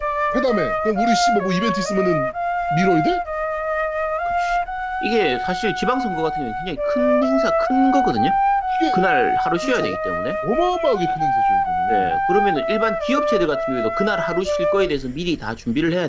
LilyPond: \new Staff \with { instrumentName = "flute" } { \time 4/4 \tempo 4 = 129 d''4 dis''4 f''4 cis''4 | dis''4 f''2 dis''4~ | dis''4 f''4 fis''2~ | fis''2~ fis''8 d''4 e''8~ |
e''8 fis''4 g''4 fis''4.~ | fis''8 dis''2~ dis''8 e''8 fis''8 | g''4 fis''4 g''4 e''4 | d''4 e''2 d''4 | }